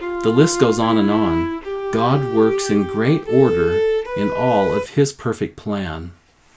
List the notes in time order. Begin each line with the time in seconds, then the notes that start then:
0.00 F4
0.80 E4
1.64 G4
3.25 A4
4.05 B4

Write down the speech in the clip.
The list goes on and on. God works in great order in all of his perfect plan.